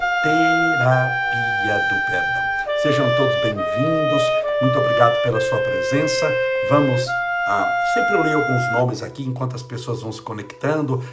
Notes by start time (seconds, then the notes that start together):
0.00 F5
0.89 G5
2.66 D5
3.55 D#5
4.42 D5
5.31 C5
7.06 F5